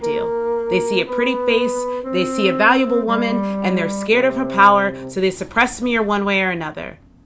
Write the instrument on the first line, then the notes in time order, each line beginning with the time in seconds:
bassoon
0.00 A#3
1.06 B3
2.03 C4
3.06 G3
4.10 C3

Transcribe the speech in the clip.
do. They see a pretty face, they see a valuable woman, and they're scared of her power, so they suppress me or one way or another.